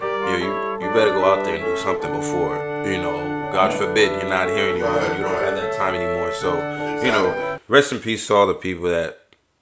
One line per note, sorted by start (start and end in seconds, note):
0.00 0.80 G3
0.00 0.19 G4
0.00 0.39 A#4
0.00 0.40 D5
0.21 0.40 F4
0.39 0.80 E4
0.39 1.19 A4
0.39 0.80 C#5
0.80 1.20 F#3
0.80 1.58 D4
0.80 1.19 D5
1.19 1.60 G3
1.19 1.61 B4
1.19 1.99 E5
1.58 2.00 A3
1.58 1.98 C#4
1.58 3.59 A4
2.00 3.20 D3
2.00 4.40 D4
2.00 4.01 F#5
3.20 3.40 D4
3.41 3.61 C#4
3.59 3.78 B3
3.59 4.39 B4
3.78 3.98 A3
4.00 4.40 G3
4.00 4.78 E5
4.40 4.80 A3
4.40 4.79 C#4
4.40 5.20 A4
4.78 4.98 D3
4.78 5.19 D4
4.78 5.58 F#5
4.98 5.18 E3
5.19 5.38 F#3
5.19 6.77 A4
5.19 5.60 D5
5.38 5.58 G3
5.59 6.39 A3
5.59 6.40 C#5
5.59 6.40 E5
6.40 6.77 D3
6.40 6.78 D5
6.40 7.20 F#5
6.77 7.37 D4
6.77 6.97 D4
6.77 7.18 A4
7.01 7.21 C#4
7.20 7.39 B3
7.20 7.58 B4
7.20 7.58 G5
7.38 7.58 C#4
7.38 7.58 E4